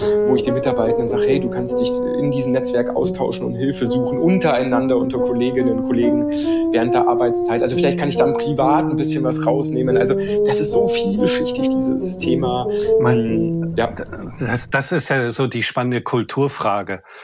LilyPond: \new Staff \with { instrumentName = "tuba" } { \time 4/4 \tempo 4 = 140 gis4 cis'8 b8 ais8 gis8 fis4 | b2. fis4~ | fis4 b2 c'4 | b4 c'4 d'4 e'4 |
f'2 f4 ais4 | dis2. g4 | gis4 ais4 b4 c'4 | fis8 e8 fis8 gis8 a4 e4 | }